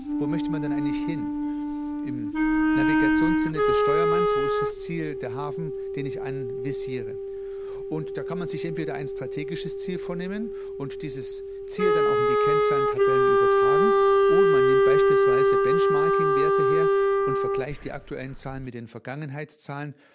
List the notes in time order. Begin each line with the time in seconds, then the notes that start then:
0.00 D4
2.32 D#4
3.54 G#4
4.71 G4
11.76 G#4
12.96 G4